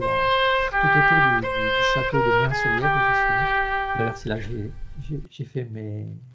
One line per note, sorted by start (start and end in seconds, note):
0.00 0.71 C5
0.71 1.42 G4
1.42 2.12 C5
2.12 2.47 A#4
2.50 2.81 G#4
2.81 4.22 G4